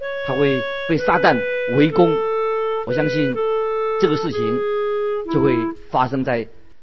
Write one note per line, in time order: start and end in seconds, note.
0.00 0.95 C#5
0.97 1.90 B4
1.90 2.86 A4
2.86 3.34 B4
3.34 4.29 A4
4.30 5.25 G#4
5.25 5.73 E4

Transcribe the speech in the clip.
他会被撒旦围攻。我相信这个事情就会发生在